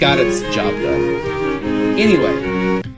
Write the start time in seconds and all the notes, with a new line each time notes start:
0.00 F3 F4 G#4 C#5
0.22 G3
0.40 G#3 D#4 C5
0.61 A#4
0.78 C#3 F4
1.18 D#3 D#4 G4
1.41 C#4
1.60 G#2 C4 D#4 G#4
1.99 C#3 C#4 F4
2.39 F#3 F#4 A#4